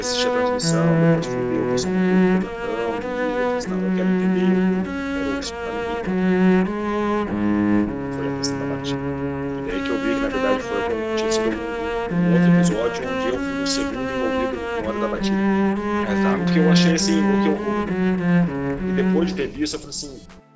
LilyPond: \new Staff \with { instrumentName = "cello" } { \time 4/4 \tempo 4 = 99 b4 e4 b,4 fis4 | ais4 b4 fis2 | cis'4 ais4 fis4 gis4 | gis,4 cis2. |
cis'4 c'8 ais8 a4 ais4 | f4 ais8 c'8 cis'4 c'4 | ais8 gis8 g4 gis8 g8 f4 | g4 gis8 fis8 f8 cis8 fis4 | }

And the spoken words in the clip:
assistir a transmissão, depois fui ver o pessoal no grupo comentando, e eu falei assim, não, eu quero entender eu por mim, não quero escutar ninguém falar. Foi a questão da batida. E daí que eu vi que, na verdade, foi tinha sido um, um, outro episódio onde eu fui o segundo envolvido na hora da batida. Exato. E o que eu achei, assim, o que eu... O, e depois de ter visto, eu falei assim,